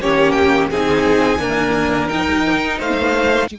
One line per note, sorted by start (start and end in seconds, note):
0.00 0.70 A#3
0.00 0.71 C#4
0.00 0.70 G4
0.00 0.31 C#5
0.31 0.66 G5
0.70 1.39 C4
0.70 1.38 D#4
0.70 1.40 G#4
0.70 2.08 G#5
1.38 2.07 A#3
1.38 2.08 D4
1.38 2.79 A#4
2.07 3.47 D#4
2.07 2.79 D#4
2.07 2.78 G5
2.79 3.48 A3
2.79 3.48 C5
2.79 3.48 F5